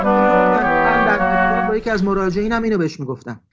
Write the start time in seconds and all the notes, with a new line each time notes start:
0.00 G3 B3 D4 B4
0.30 F#3
0.60 E3 G4 C#5
1.15 F#3 A#3 F#4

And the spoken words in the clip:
این رو بگم که من در ارتباط با یکی از مراجعینم اینو بهش می‌گفتم.